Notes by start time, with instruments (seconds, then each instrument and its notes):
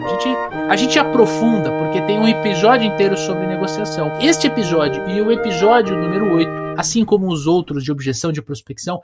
0.00 tuba A#3, trombone F4, horn D5, trumpet A#5
0.50 tuba D#3, trombone D#4, horn A#4, trumpet G5
4.62 tuba F3
4.84 tuba G3
5.09 tuba G#3
5.34 tuba A#3, trumpet F5
5.58 trombone D4
5.82 tuba D#3, trombone G4, trumpet D#5